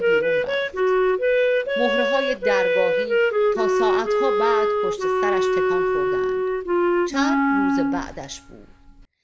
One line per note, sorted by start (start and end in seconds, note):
0.00 0.21 A#4
0.21 0.45 B4
0.46 0.70 C#5
0.73 1.18 F#4
1.18 1.65 B4
1.65 2.36 C#5
2.41 3.08 B4
3.08 3.31 A#4
3.31 3.54 G#4
3.54 4.01 F#4
4.03 4.97 G#4
4.98 6.63 F#4
6.64 7.09 F4
7.09 8.04 C#4